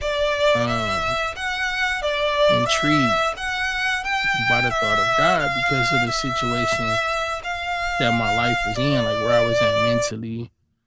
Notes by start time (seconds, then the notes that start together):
0.01 D5
0.67 E5
1.36 F#5
2.02 D5
2.66 E5
3.36 F#5
4.04 G5
4.69 E5
5.40 F5
6.06 E5
7.43 F5
8.75 D5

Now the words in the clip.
um intrigued by the thought of God because of the situation that my life was in, like where I was at mentally,